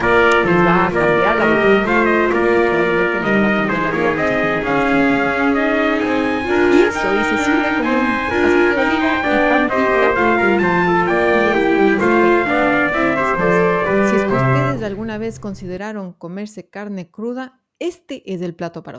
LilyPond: <<
  \new Staff \with { instrumentName = "trumpet" } { \time 4/4 \tempo 4 = 130 d''4 c''4 d''4 dis''4 | f''8 dis''8 d''2 dis''4 | c''8 cis''8 dis''4 f''2 | dis''4 gis''2 g''4~ |
g''4 gis''2 g''4~ | g''4 dis''4 f''4 a''4 | g''2 f''2 | e''4 d''2 e''4 | }
  \new Staff \with { instrumentName = "trumpet" } { \time 4/4 ais'4 a'4 ais'2 | c''4 ais'2. | gis'1~ | gis'2 ais'2~ |
ais'4 c''4 ais'4. c''8 | d''4 c''4. ais'8 c''8 a'8 | d''4 g'4 c''4 d''4~ | d''8 c''4. b'4 c''4 | }
  \new Staff \with { instrumentName = "viola" } { \time 4/4 f'2. g'4 | f'2. dis'4~ | dis'2. cis'4 | dis'2 f'4 dis'4~ |
dis'2 f'4 dis'4 | d'4 g'4 f'2~ | f'4 e'4 f'4 d'4 | e'8 g'8 a'4 g'2 | }
  \new Staff \with { instrumentName = "double bass" } { \time 4/4 ais4 f4 ais4 a8 g8 | a4 ais2 g4 | gis8 ais8 c'4 cis'2~ | cis'4 c'4 d'4 dis'4 |
d'4 c'4 d'4 dis'4 | b4 c'8 ais8 a8 g8 f4 | ais4. g8 a4 b4 | c'4 f4 g4 c4 | }
>>